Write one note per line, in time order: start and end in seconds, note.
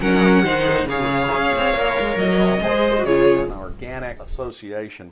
0.00 0.44 F#3
0.00 0.44 C#4
0.00 0.44 A#4
0.00 0.87 F#5
0.44 0.84 D#3
0.44 0.87 D#4
0.44 0.88 C5
0.84 1.28 C#3
0.84 1.75 G#4
0.84 2.62 C#5
0.84 2.18 F5
1.34 1.55 C#4
1.55 1.74 C4
1.74 1.96 A#3
1.74 2.60 A#4
1.99 2.16 G#3
2.16 2.60 F#3
2.16 3.05 D#5
2.60 3.03 G#3
2.60 2.93 G#4
2.60 3.06 C5
2.97 3.46 C#3
2.97 3.07 F#4
3.05 3.50 F4
3.05 3.49 G#4
3.05 3.48 C#5